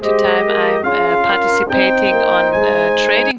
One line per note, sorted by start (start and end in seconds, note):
0.00 0.82 G#3
0.00 0.83 G4
0.00 0.42 C5
0.00 0.83 D#5
0.44 0.83 A#4
0.82 1.66 C#4
0.82 1.67 F4
0.82 1.25 G#4
0.82 1.66 F5
1.28 1.69 A#4
1.68 2.10 C4
1.68 3.31 D#4
1.68 3.31 C5
1.68 2.52 G5
2.10 2.52 A#3
2.52 3.31 G#3
2.52 3.31 G#5